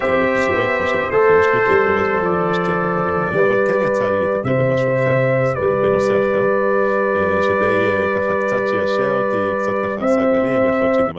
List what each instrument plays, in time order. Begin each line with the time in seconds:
0.00 tuba C4, trombone G4, horn C5, trumpet E5
0.52 tuba B3
1.10 tuba A3, trombone A4, trumpet C5
1.67 tuba G3
2.21 tuba F3, trumpet D5
3.31 tuba G3, trombone G4, horn B4
4.43 tuba C3, horn C5, trumpet E5
5.54 tuba G3, horn B4, trumpet D5
9.99 tuba C4, horn C5, trumpet E5